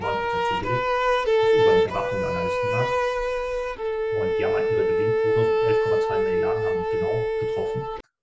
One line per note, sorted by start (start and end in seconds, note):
0.00 0.62 A#4
0.63 1.25 B4
1.25 1.88 A4
1.89 3.76 B4
3.76 7.98 A4